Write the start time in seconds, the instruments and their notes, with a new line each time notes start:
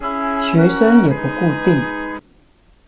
0.00 bassoon C#4, clarinet C#4, oboe E4, flute G#4
0.55 oboe F#4, flute A#4
1.09 bassoon G#3, clarinet D#4, oboe G#4, flute B4